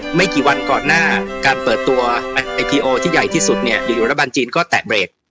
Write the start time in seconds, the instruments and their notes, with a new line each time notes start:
0.00 cello B3, viola D4, violin D5 G5
0.40 violin F5
0.83 cello G3, viola G4, violin B4
1.26 cello C4, violin C5 E5
2.41 cello B3, violin D5 F5
2.84 cello C4, violin C5 E5
3.27 cello G3, violin B4 D5
3.68 cello C4, violin C5 E5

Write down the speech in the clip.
ไม่กี่วันก่อนหน้าการเปิดตัว IPO ที่ใหญ่ที่สุดเนี่ยอยู่ๆรัฐบาลจีนก็แตะเบรก